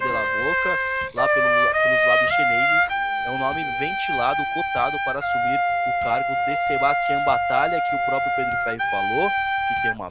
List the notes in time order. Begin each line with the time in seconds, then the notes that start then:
0.00 C5
1.16 D5
1.73 D#5
2.29 F5
2.89 G5
5.20 F5
8.78 G5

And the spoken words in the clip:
de La Boca, lá pelo, pelos lados chineses. É um nome ventilado, cotado para assumir o cargo de Sebastião Batalha, que o próprio Pedro Ferri falou, que tem uma